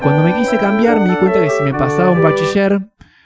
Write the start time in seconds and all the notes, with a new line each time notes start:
0.00 B3 D4 B4 G5
0.41 C#4 E4
0.66 A4
0.84 D4 F#5
1.08 A4 D5
1.26 A3 C#5 E5
1.47 G4
1.71 D3 F#4 A4 D5
2.14 G3 G4 B4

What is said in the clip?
Cuando me quise cambiar, me di cuenta que si me pasaba un bachiller,